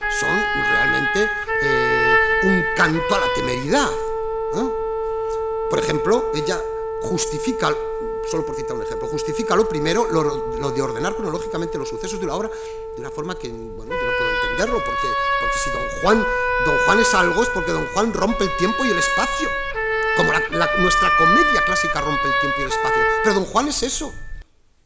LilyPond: \new Staff \with { instrumentName = "oboe" } { \time 4/4 \tempo 4 = 82 gis'2 a'2 | b'4 a'2.~ | a'1~ | a'1~ |
a'2. b'4 | cis''2 b'2~ | b'4 cis''2 a'4 | d''2 cis''4 a'4 | }